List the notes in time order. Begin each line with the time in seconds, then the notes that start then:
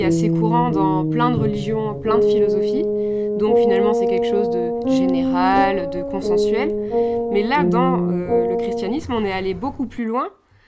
0.00 E3
0.66 D#3
1.35 C#3
2.06 G#3
3.47 A#3
4.84 C4
5.55 C#4
6.22 G#3
6.90 A#3
7.55 F3
8.28 A#3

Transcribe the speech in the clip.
est assez courant dans plein de religions, plein de philosophies. Donc finalement c'est quelque chose de général, de consensuel. Mais là, dans euh, le christianisme, on est allé beaucoup plus loin